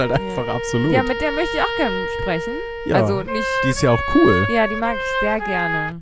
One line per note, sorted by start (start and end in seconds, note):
0.00 3.24 A#4
3.26 3.75 C5
3.75 4.83 C#5
4.83 5.37 C5
5.38 5.92 G#4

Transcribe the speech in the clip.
halt einfach absolut. Ja, mit der möchte ich auch gern sprechen. Ja. Also nicht. Die ist ja auch cool. Ja, die mag ich sehr gerne.